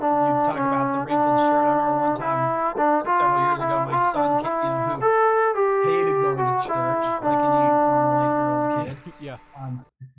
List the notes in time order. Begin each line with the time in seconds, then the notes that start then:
0.00 D4
0.54 C#4
1.08 D4
2.20 E4
2.77 D4
3.05 F4
3.59 E4
3.91 F4
4.14 D4
4.42 E4
5.01 A4
5.54 G4
6.37 F#4
6.68 E4
7.21 D4